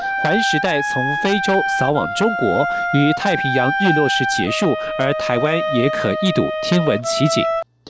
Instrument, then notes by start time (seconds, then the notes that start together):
clarinet
0.00 G5
0.63 G#5
1.27 G5
1.93 F5
3.19 G5
4.45 D#5
7.02 E5